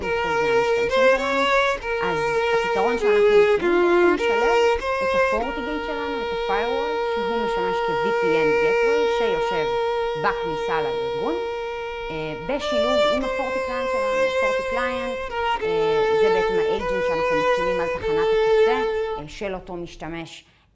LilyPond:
\new Staff \with { instrumentName = "violin" } { \time 4/4 \tempo 4 = 100 ais'4. c''8 cis''4 ais'4~ | ais'4 gis'4 f'4 ais'4 | c''4 ais'2.~ | ais'1~ |
ais'1~ | ais'4 d''4 c''2~ | c''4. ais'8 a'2 | b'2 a'2 | }